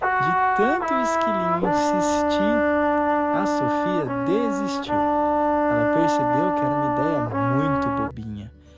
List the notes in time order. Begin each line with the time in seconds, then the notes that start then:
0.02 F#4
0.81 E4
1.64 D4
4.06 C#4
4.86 D4
7.30 C#4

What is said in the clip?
de tanto o esquilinho insistir, a Sofia desistiu. Ela percebeu que era uma ideia muito bobinha,